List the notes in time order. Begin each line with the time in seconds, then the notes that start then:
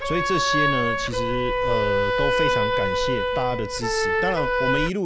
0.00 C#5
1.12 B4
3.81 A4
4.35 B4